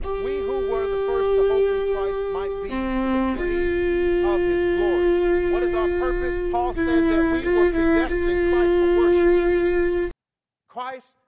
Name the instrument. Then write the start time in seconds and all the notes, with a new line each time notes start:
viola
0.03 G4
2.69 C4
3.38 F4
6.75 E4
7.43 F4
7.73 E4
8.09 F4